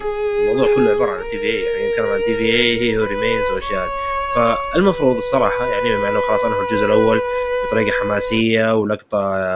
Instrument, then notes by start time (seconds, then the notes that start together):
viola
0.00 G#4
1.18 A#4
2.99 B4
3.60 C#5
4.80 B4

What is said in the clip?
الموضوع كله عبارة عن TVA يعني نتكلم عن TVA He Who Remains وأشياء هذه. فالمفروض الصراحة يعني بما إنه خلاص أنهوا الجزء الأول بطريقة حماسية ولقطة